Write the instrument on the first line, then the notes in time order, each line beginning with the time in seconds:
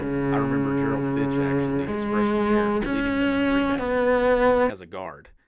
cello
0.00 C#3
1.86 G#3
2.85 C#4
3.78 B3